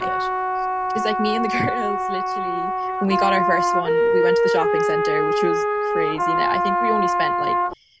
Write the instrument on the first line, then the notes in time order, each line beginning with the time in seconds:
trombone
0.00 F#4
3.09 F4
3.84 A#4
4.60 G#4
6.17 F4